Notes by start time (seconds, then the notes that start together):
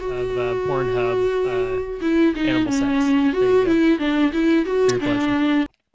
0.00 F#4
2.01 E4
2.35 D#4
2.66 C#4
3.33 F#4
3.66 E4
3.98 D4
4.32 E4
4.65 F#4
5.00 D4